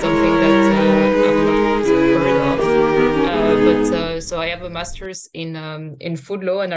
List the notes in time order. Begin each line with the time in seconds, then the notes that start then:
0.00 G#3 E4 A#4 C#5
0.39 G3
0.73 D#4 B4
1.12 G#3 G#4
1.45 A#4
1.83 C#3 E4 B4
2.21 C#4
2.56 D#3 A#3 G4 A#4
2.95 B3
3.14 C#4
3.30 G#2 B3 D#4 G#4